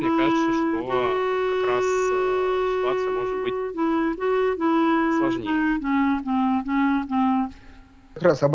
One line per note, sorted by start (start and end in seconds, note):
0.00 0.83 E4
0.87 3.74 F#4
3.74 4.15 E4
4.17 4.56 F#4
4.56 5.39 E4
5.42 5.79 D#4
5.79 6.21 C#4
6.23 6.63 C4
6.63 7.04 C#4
7.07 7.48 C4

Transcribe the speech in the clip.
мне кажется, что как раз э, ситуация может быть сложнее. Как раз об